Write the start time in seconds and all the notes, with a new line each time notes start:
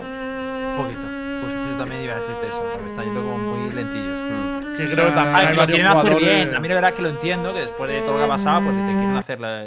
0.00 C4
0.93 C#4
1.88 A#3
2.79 G#3
3.72 C#4
4.62 D4
5.57 D#4
6.49 A#3
7.86 A3
8.31 G3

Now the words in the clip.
Un poquito. Pues yo también iba a decirte eso. Están yendo como muy lentillos, tío. Hmm. Que O creo que también hay que lo quieren hacer jugadores. bien. También la verdad que lo entiendo, que después de todo lo que ha pasado, pues dice, quieren hacerlo